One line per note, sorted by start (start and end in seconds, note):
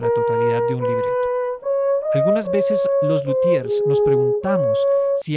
0.01 0.79 A#4
0.79 1.59 B4
1.62 2.02 C#5
2.02 2.42 D#5
2.44 3.24 C#5
3.25 3.63 C5
3.63 4.41 G#4
4.41 5.22 C#5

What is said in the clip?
la totalidad de un libreto. Algunas veces los luthiers nos preguntamos si